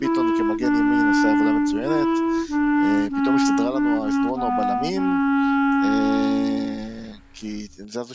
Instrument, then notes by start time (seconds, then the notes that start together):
clarinet
0.00 E4
0.58 D4
1.82 E4
2.47 D4
3.08 C#4
3.70 D4
3.99 C#4
4.32 B3
4.91 C#4